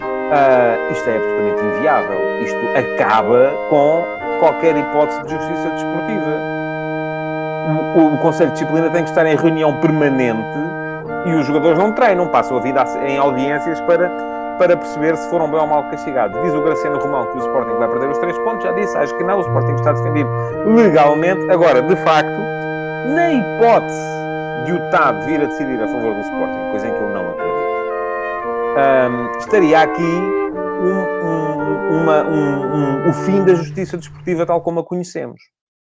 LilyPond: <<
  \new Staff \with { instrumentName = "trumpet" } { \time 4/4 \tempo 4 = 57 c''4. d''8 dis''4 f''4~ | f''4 g''2.~ | g''2~ g''8 f''4.~ | f''1~ |
f''8 d''2. dis''8~ | dis''8 g''2.~ g''8~ | g''2 f''8 dis''8 d''4 | c''4 d''4 ais'4 a'4 | }
  \new Staff \with { instrumentName = "horn" } { \time 4/4 g'4 gis'4 ais'4 c''4 | ais'1~ | ais'1~ | ais'2.~ ais'8 c''8~ |
c''8 ais'2.~ ais'8~ | ais'1~ | ais'4 c''2 ais'4 | a'8 g'8 a'4 g'4. fis'8 | }
  \new Staff \with { instrumentName = "trombone" } { \time 4/4 dis'1 | d'4 dis'2.~ | dis'2~ dis'8 d'4.~ | d'2.~ d'8 f'8~ |
f'2.~ f'8 dis'8~ | dis'1~ | dis'2 f'2 | fis'8 g'8 d'2. | }
  \new Staff \with { instrumentName = "tuba" } { \time 4/4 c'8 ais8 gis4 g4 gis4 | ais4 dis2.~ | dis2~ dis8 ais4.~ | ais2.~ ais8 a8~ |
a8 ais2 ais,4 dis8~ | dis1 | dis'8 d'8 c'8 ais8 a4 ais4 | dis'4 fis4 g4 d4 | }
>>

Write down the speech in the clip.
uh, isto é absolutamente inviável. Isto acaba com qualquer hipótese de justiça desportiva. O, o, o, Conselho de Disciplina tem que estar em reunião permanente e os jogadores não treinam, passam a vida em audiências para, para perceber se foram bem ou mal castigados. Diz o Graciano Romão que o Sporting vai perder os três pontos, já disse, acho que não, o Sporting está defendido legalmente. Agora, de facto, na hipótese de o TAD vir a decidir a favor do Sporting, coisa em que eu não acredito, um, estaria aqui um, um, uma, um, o fim da justiça desportiva tal como a conhecemos.